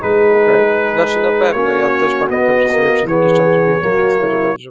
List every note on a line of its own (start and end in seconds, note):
0.00 1.53 G#3
0.00 1.52 D#4
0.00 1.52 G#4
0.00 1.51 B4
1.51 2.28 A#3
1.51 2.31 C#4
1.51 3.04 F#4
1.51 2.27 C#5
2.28 3.03 B3
2.28 2.69 B3
2.28 3.06 D#5
2.69 3.07 A#3
3.03 3.79 E3
3.03 3.80 B3
3.03 3.82 G#4
3.03 4.56 C#5
3.80 4.56 F#3
3.80 4.56 A#3
3.80 4.18 F#4
4.18 4.56 E4